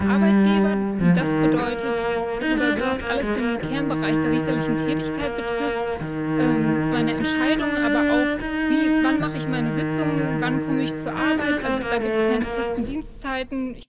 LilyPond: \new Staff \with { instrumentName = "cello" } { \time 4/4 \tempo 4 = 150 g2~ g8 f8 dis4 | ais2 dis'8 d'8 c'8 ais8 | gis8 ais8 dis2.~ | dis4 ais2 dis4~ |
dis2 dis'4 d'4~ | d'4 dis'2 dis4~ | dis1 | dis'8 d'8 c'8 ais8 a4 ais4 | }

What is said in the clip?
Arbeitgeber. Das bedeutet, oder was alles den Kernbereich der richterlichen Tätigkeit betrifft, ähm, meine Entscheidungen, aber auch, wie, wann mache ich meine Sitzungen, wann komme ich zur Arbeit. Also da gibt es keine festen Dienstzeiten. Ich